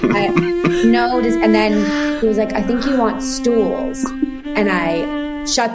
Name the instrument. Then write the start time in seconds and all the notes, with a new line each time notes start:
viola
0.00 F4
1.12 E4
1.66 D4
2.24 C4
4.43 D4